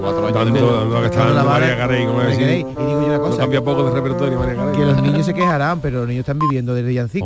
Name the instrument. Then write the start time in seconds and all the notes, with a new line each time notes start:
bassoon
0.00 E3
0.44 C3
0.91 F3
1.81 C3
2.74 D3
3.64 E3
4.08 F3
4.54 G3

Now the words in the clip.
Cuatro Dando, dando que está tocando la dando vara. María Carey, como María decir, Carey. Y digo yo una No cosa, cambia poco de repertorio María Carey. que los niños se quejarán, pero los niños están viviendo del villancico.